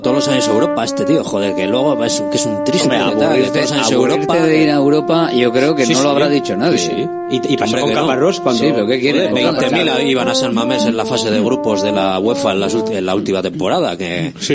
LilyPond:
\new Staff \with { instrumentName = "horn" } { \time 4/4 \tempo 4 = 148 d'2 cis'4 d'4~ | d'1~ | d'4.~ d'16 g'4 f'4~ f'16~ | f'1~ |
f'1~ | f'2~ f'8 dis'8 d'8 c'8 | ais4 c'4 d'4 a4 | d'2 cis'4 a4 | }